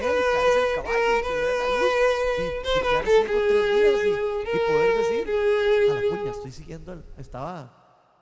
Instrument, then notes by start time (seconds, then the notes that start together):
violin
0.00 B4
0.85 A#4
1.22 B4
2.63 C5
2.82 B4
3.05 A4
3.27 G#4
4.44 A#4
5.24 G#4